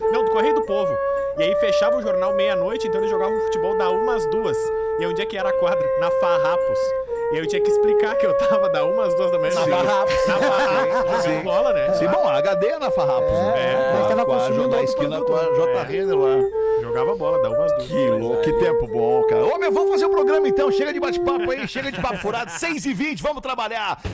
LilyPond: \new Staff \with { instrumentName = "horn" } { \time 4/4 \tempo 4 = 89 a'4 cis''4 d''4 cis''4 | a'1 | c''2~ c''8 ais'8 gis'4 | cis''4 c''2.~ |
c''4 d''2 c''4~ | c''2~ c''8 b'4 g'8~ | g'8 a'8 ais'8 c''8 d''8 c''8 ais'4 | a'4 g'2 f'4 | }